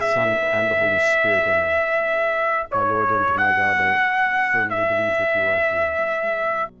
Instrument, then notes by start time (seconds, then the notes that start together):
trumpet
0.00 E5
2.71 C#5
3.38 F#5
4.69 E5